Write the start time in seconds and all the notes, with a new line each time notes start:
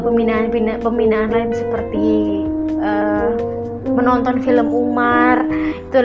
0.00 A#3
0.95 A3
1.28 A#3
1.93 D#4
3.18 A#3
3.84 C4
4.45 D4
5.10 D#4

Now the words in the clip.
pembinaan pembinaan lain seperti uh, menonton film Umar itu